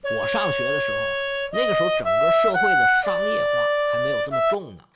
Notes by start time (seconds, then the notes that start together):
0.03 C#5
1.52 D#5
2.03 E5
2.53 F#5
3.03 D5
4.30 E5